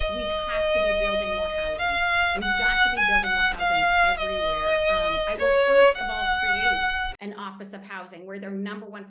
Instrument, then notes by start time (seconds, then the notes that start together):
violin
0.00 D#5
1.78 F5
2.41 F#5
2.96 G#5
3.23 F#5
3.59 F5
4.17 D#5
5.39 C#5
5.94 F#5